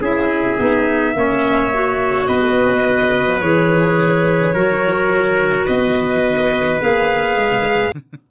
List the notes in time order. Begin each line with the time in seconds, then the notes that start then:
0.00 C#4 E4 G#4 E5
0.58 B3 D#4
1.14 A#3 C#4 C#5
1.73 F#4
2.26 B3 B4 D#5
3.39 E3 G#4 C#5
4.54 F#3 F#4 A#4
5.65 B3 B4 D#5
6.80 A#3 G#4 F5
7.35 G#3